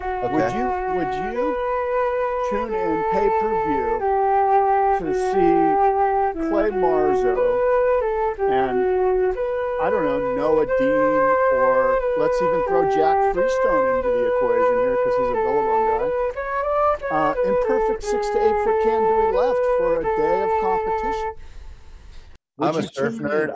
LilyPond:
\new Staff \with { instrumentName = "flute" } { \time 4/4 \tempo 4 = 90 fis'2 b'2 | a'2 g'4. fis'8 | g'4. e'8 fis'4 b'4 | a'8 g'8 fis'4 b'2 |
c''2 b'4 g'4 | c''4 b'2 a'4 | b'8 cis''8 d''8 cis''8 b'8 a'8 gis'4 | a'4 b'4 a'2 | }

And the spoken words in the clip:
Okay. Would you would you tune in pay per view to see Clay Marzo and I don't know Noa Deane or let's even throw Jack Freestone into the equation here because he's a Billabong guy. Uh, perfect six to eight foot can do Kandui left for a day of competition. Would I'm a surf nerd.